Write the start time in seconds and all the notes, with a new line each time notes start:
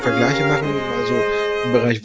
0.00 C#4 F4 G#4 F5
0.31 G4 A#4
0.61 G#3 G#4 C5 D#5